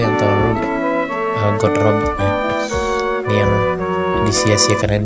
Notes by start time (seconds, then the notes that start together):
0.00 D4 F#4 A4 D5
0.54 C#4 E4 E5
0.80 B4
1.06 A3 A4 C#5
1.59 D4 D5 F#5
2.15 B3 D4 G5
2.41 E4
2.68 A#3 F#4 C#5 F#5
3.24 B3 B4 D5
3.77 F#3 A#4 C#5
4.32 B3 B4 D5